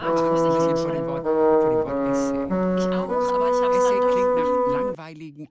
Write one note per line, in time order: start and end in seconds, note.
0.01 1.23 E3
1.23 1.85 D#3
1.85 2.47 C#3
2.49 3.07 F#3
3.07 4.93 B3